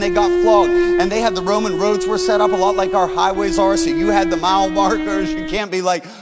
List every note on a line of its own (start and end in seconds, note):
0.00 1.10 F4
1.10 3.32 F#4
3.34 4.42 E4
4.42 5.54 D#4